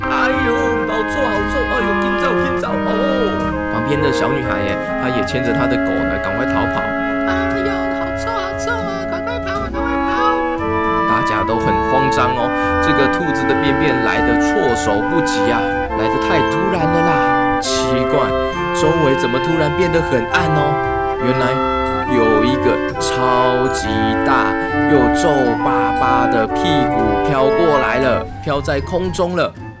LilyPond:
<<
  \new Staff \with { instrumentName = "flute" } { \time 4/4 \tempo 4 = 68 c''2 d''4 dis''4 | c''4 dis''4 e''2~ | e''2. gis''4 | b''4 a''4 g''2 |
fis''4 g''4 a''4 g''4 | e''4 a''2 g''4 | a''2 g''2 | fis''4 g''4 fis''4 e''4 | }
  \new Staff \with { instrumentName = "oboe" } { \time 4/4 g'4 gis'2 ais'4 | gis'1~ | gis'2. cis''4 | d''4 cis''4 d''4 a'4~ |
a'4 b'4 c''4 d''4 | c''1 | e''4 d''8 c''8 b'4 a'4~ | a'4 b'4 a'8 b'8 cis''4 | }
  \new Staff \with { instrumentName = "clarinet" } { \time 4/4 dis'2 f'4 dis'4~ | dis'4. c'8 cis'2~ | cis'2. e'4~ | e'2 d'4 e'4 |
d'2 e'4 d'4 | g'4 f'2 g'4~ | g'4 fis'4 g'4 e'4 | d'4. e'8 fis'8 g'8 a'4 | }
  \new Staff \with { instrumentName = "bassoon" } { \time 4/4 c'8 ais8 gis4 g8 f8 g4 | gis8 ais8 c'8 gis8 cis'2 | cis2. cis'8 b8 | a8 gis8 a4 b4 cis'4 |
d'4 b4 a4 b4 | c'4 f4 f'4 e'4 | c'4 d'4 e'4 cis'4 | d'4 b8 cis'8 d'4 a4 | }
>>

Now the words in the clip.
哎呦，好臭好臭！哎呦，紧走紧走哦！旁边的小女孩耶，她也牵着她的狗呢，赶快逃跑。哎呦，好臭好臭啊！快快跑，赶快跑！大家都很慌张哦，这个兔子的便便来得措手不及啊，来得太突然了啦！奇怪，周围怎么突然变得很暗哦？原来有一个超级大又皱巴巴的屁股飘过来了，飘在空中了。